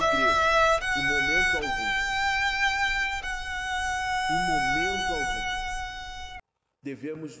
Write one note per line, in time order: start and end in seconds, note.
0.00 0.80 E5
0.80 1.60 F#5
1.62 3.22 G5
3.23 6.40 F#5